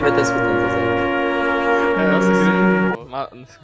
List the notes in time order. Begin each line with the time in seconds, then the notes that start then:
0.00 A#2 C#4 F4 A#4
0.99 A#3
1.95 F#3 A#4